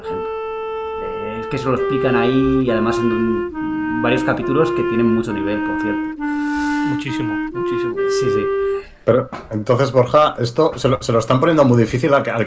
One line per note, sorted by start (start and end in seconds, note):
0.00 1.75 A4
1.75 2.63 G4
2.65 3.51 F4
3.51 4.39 D#4
4.39 5.25 F4
5.25 6.13 D#4
6.17 7.04 D4
7.04 7.48 D#4
7.51 7.94 F4
7.94 8.82 G4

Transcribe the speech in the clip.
ejemplo. Eh, es que eso lo explican ahí además en varios capítulos que tienen mucho nivel, por cierto. Muchísimo, muchísimo. Sí, sí. Pero entonces, Borja, esto se lo, se lo están poniendo muy difícil al que, al